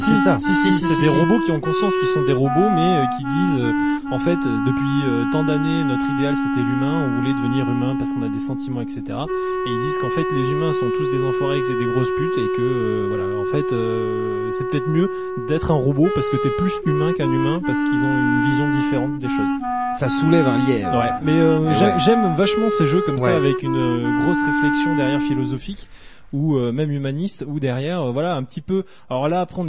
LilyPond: \new Staff \with { instrumentName = "clarinet" } { \time 4/4 \tempo 4 = 75 cis'8 d'8 e'4 fis'4 b4 | cis'8 d'8 cis'2.~ | cis'2.~ cis'8 fis'8~ | fis'1~ |
fis'1 | gis'4 fis'8 e'8 d'2 | cis'8 b8 cis'4 b8 cis'8 b4 | gis'4 fis'8 e'8 d'2 | }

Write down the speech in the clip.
Si, C'est ça. Si, si, Si, si, c'est si, des si. robots qui ont conscience qu'ils sont des robots, mais euh, qui disent, euh, en fait, euh, depuis euh, tant d'années, notre idéal c'était l'humain, on voulait devenir humain parce qu'on a des sentiments, etc. Et ils disent qu'en fait, les humains sont tous des enfoirés, que c'est des grosses putes, et que, euh, voilà, en fait, euh, c'est peut-être mieux d'être un robot parce que t'es plus humain qu'un humain parce qu'ils ont une vision différente des choses. Ça soulève un lièvre. Ouais, mais euh, j'aime ouais. vachement ces jeux comme Ouais. ça avec une euh, grosse réflexion derrière philosophique ou euh, même humaniste ou derrière euh, voilà un petit peu alors là après on